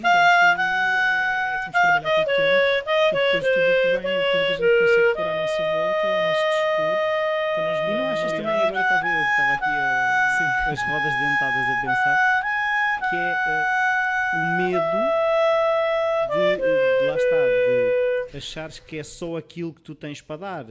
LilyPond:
\new Staff \with { instrumentName = "clarinet" } { \time 4/4 \tempo 4 = 105 f''4 fis''2 f''8 dis''8 | cis''4 dis''8 cis''8 c''4 cis''4 | ais'4 dis''2.~ | dis''2~ dis''8. e''8 fis''8 gis''16~ |
gis''8. fis''2 gis''4~ gis''16~ | gis''8. fis''4 gis''4 fis''4~ fis''16~ | fis''4.~ fis''16 e''2~ e''16~ | e''8 d''8 c''4 b'2 | }